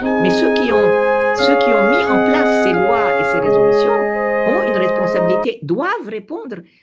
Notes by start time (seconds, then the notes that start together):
0.00 C4 D#4 G#4 G#5
0.67 G#3 G#4 C5
1.35 C#4 C#5 F5
2.06 C4 D#5 F#5
2.73 C#4 C#5 F5
3.43 G#3 D#5
4.12 C5
5.13 D#4